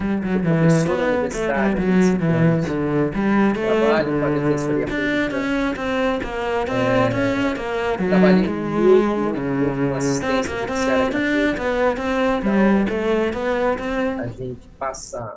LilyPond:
\new Staff \with { instrumentName = "cello" } { \time 4/4 \tempo 4 = 135 g8 fis8 e4 b4 a8 g8 | fis4 e4 d4 g4 | a4 d2 d'4 | cis'4 c'4 ais4 c'4 |
cis'4 ais4 fis4 gis4~ | gis4 cis2 c'8 ais8 | c'4 d'4 b4 c'4 | g4 a4 b4 c'4 | }